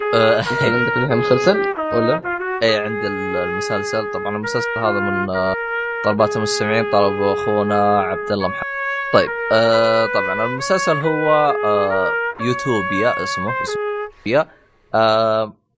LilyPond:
\new Staff \with { instrumentName = "trumpet" } { \time 4/4 \tempo 4 = 136 gis'4 ais'4. gis'4 g'8 | dis'4 f'8 fis'8 gis'2~ | gis'2 ais'4 f'4 | ais'2 gis'2~ |
gis'2. cis''4~ | cis''4 ais'4 b'2 | cis''4 b'4 gis'4 ais'4 | cis''2~ cis''8 c''8 gis'4 | }